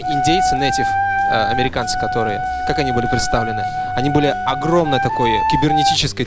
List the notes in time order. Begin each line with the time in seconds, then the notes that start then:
0.00 F#5
0.56 G5
1.74 F#5
4.84 G5
5.08 A5
5.67 G5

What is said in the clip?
индейцы, native э, американцы, которые, как они были представлены? Они были огромной такой кибернетической